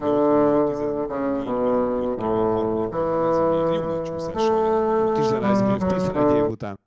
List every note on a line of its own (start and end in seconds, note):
0.00 1.08 D3
1.08 1.44 C#3
1.44 2.17 B2
2.17 2.89 A2
2.90 4.33 E3
4.33 5.41 A3
5.41 5.77 G3
5.79 6.13 F#3
6.13 6.49 D3